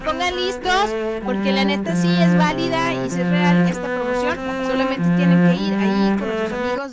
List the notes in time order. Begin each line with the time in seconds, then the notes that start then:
0.00 C4
0.30 B3
0.64 A3
1.21 G3
1.88 F3
2.47 C3
3.10 F3
3.73 B3
4.35 C4
4.97 F3
5.57 G3
6.19 A3
6.50 B3